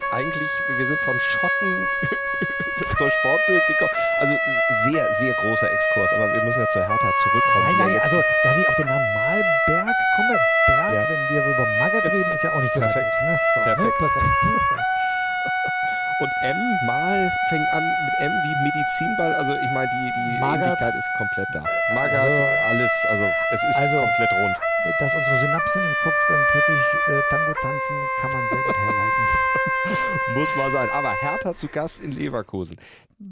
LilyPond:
\new Staff \with { instrumentName = "trumpet" } { \time 4/4 \tempo 4 = 61 cis''2. dis''4 | e''4 dis''2 cis''4 | dis''4 e''4 fis''8 e''8 dis''4~ | dis''4 e''4 cis''4 fis''4~ |
fis''1~ | fis''2 e''2 | f''4 e''4 d''2 | c''1 | }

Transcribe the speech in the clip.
Eigentlich, wir sind von Schotten zur Sportbild gekommen. Also sehr, sehr großer Exkurs. Aber wir müssen ja zur Hertha zurückkommen. Nein, nein, also, dass ich auf den Namen Malberg komme, Berg, Ja. wenn wir über Magath reden, ist ja auch nicht so Perfekt. weit weg. Ne? So, Perfekt. Ne? Perfekt. Ne? So. Und M mal fängt an mit M wie Medizinball. Also ich meine, die, die Magath. Ähnlichkeit ist komplett da. Magath, also- alles, also es ist Also- komplett rund. Dass unsere Synapsen im Kopf dann plötzlich äh, Tango tanzen, kann man sehr gut herleiten. Muss mal sein. Aber Hertha zu Gast in Leverkusen.